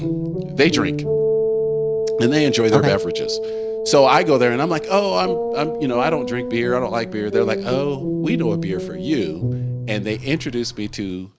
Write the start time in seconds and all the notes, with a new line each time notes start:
0.00 E3
0.32 F#3
0.68 D3
1.03 A3
5.24 A#3
5.91 B3
6.61 F#3
7.30 G3
7.68 F#3
8.00 E3
8.70 F#3
9.41 B2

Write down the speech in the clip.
they drink and they enjoy their Okay. beverages. So I go there and I'm like, oh, I'm, I'm, you know, I don't drink beer. I don't like beer. They're like, oh, we know a beer for you. And they introduced me to